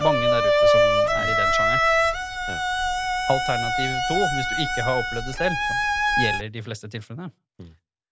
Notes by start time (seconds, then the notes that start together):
0.00 D5
1.07 E5
2.13 F#5
5.37 G#5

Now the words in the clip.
Mange der ute som er i den sjangeren. Ja. Alternativ to, hvis du ikke har opplevd det selv, som gjelder de fleste tilfellene, Mm.